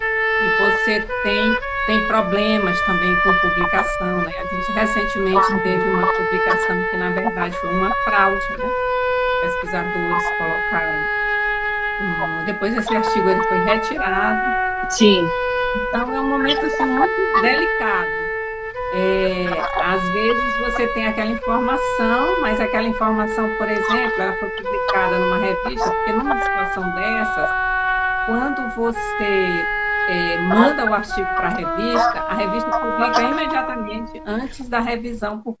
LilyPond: \new Staff \with { instrumentName = "oboe" } { \time 4/4 \tempo 4 = 56 a'4 b'8 cis''8 d''2 | cis''4 a'2 cis''4 | b'4 gis'2. | a'4 fis'4 b'4 a'4~ |
a'4. b'8 cis''2 | b'4. a'4. b'4 | a'8 g'8 fis'2 gis'4~ | gis'4 fis'8 e'8 dis'2 | }